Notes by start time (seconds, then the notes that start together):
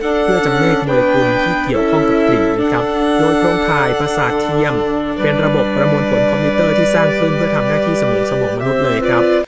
0.00 D4 A4 F#5
0.42 C#4
0.86 B3 B4 G5
1.71 C#4 E4 A4 E5
2.57 D4 F#5
4.29 D3
5.16 G3 B4 D5
6.91 G4
8.59 C4 C5 E5
8.99 F4 B4 D5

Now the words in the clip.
เพื่อจำแนกโมเลกุลที่เกี่ยวข้องกับกลิ่นนะครับโดยโครงข่ายประสาทเทียมเป็นระบบประมวลผลคอมพิวเตอร์ที่สร้างขึ้นเพื่อทำหน้าที่เสมือนสมองมนุษย์เลยครับ